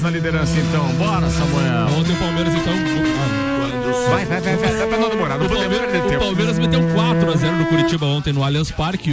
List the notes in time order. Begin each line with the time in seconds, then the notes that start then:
0.00 E3
2.12 E4
2.64 D#4
3.19 C#4
3.69 B3
4.22 A3
5.26 B3
6.33 E3
7.39 E4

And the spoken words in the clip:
na liderança, então. Bora, Samuel. Ontem o Palmeiras, então. Ah. Vai, vai, vai, vai, vai pra não demorar. Não o podemos Palmeiras, perder tempo. O Palmeiras meteu 4 a 0 no Curitiba ontem no Allianz Parque.